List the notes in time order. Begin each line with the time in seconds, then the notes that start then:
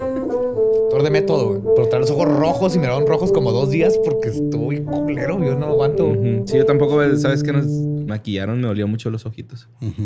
0.00 C4
0.28 B3
0.55 A3
1.07 G3
1.65 A3
2.17 D4
2.45 C#4
2.69 B3
2.96 A3
3.25 G3
3.79 A3
4.32 D3
4.87 D4
5.17 C#4
5.39 B3
5.68 A3
5.93 G3
6.49 A3
7.02 D3